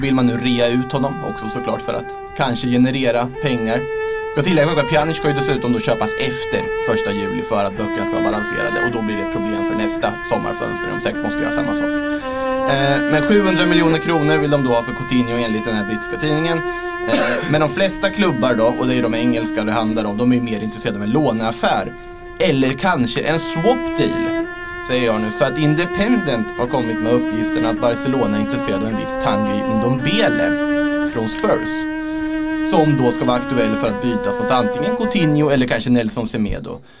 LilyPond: \new Staff \with { instrumentName = "cello" } { \time 4/4 \tempo 4 = 54 g'2. a'4 | ais'8 g'8 a'2 e'8 f'8 | e'4 f'4 d'4 c'8 d'8 | dis'8 g'8 f'2. |
dis'2 f'2~ | f'4 e'4 f'2 | dis'4 cis'4 c'4 d'4 | dis'2 cis'8 b4. | }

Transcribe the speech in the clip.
vill man nu rea ut honom, också såklart för att kanske generera pengar. Ska tilläggas att Pjanic ska ju dessutom då köpas efter första juli för att böckerna ska vara balanserade och då blir det ett problem för nästa sommarfönster. De säkert måste göra samma sak. Eh, men 700 miljoner kronor vill de då ha för Coutinho enligt den här brittiska tidningen. Eh, men de flesta klubbar då, och det är de engelska det handlar om, de är ju mer intresserade av en låneaffär. Eller kanske en swap deal. Säger jag nu, för att Independent har kommit med uppgiften att Barcelona är intresserad av en viss Tanguy Ndombele från Spurs. Som då ska vara aktuell för att bytas mot antingen Coutinho eller kanske Nelson Semedo.